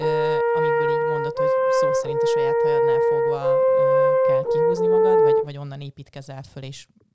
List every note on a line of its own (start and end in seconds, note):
0.00 1.35 A#4
1.35 2.03 C5
2.05 3.41 A#4
3.41 4.43 C5
4.45 4.76 A#4
4.76 5.44 A4